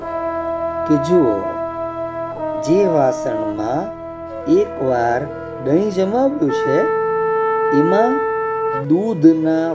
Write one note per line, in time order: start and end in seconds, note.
0.00 2.35 E4
2.37 3.54 D#4
3.54 6.48 E4
6.48 8.83 A4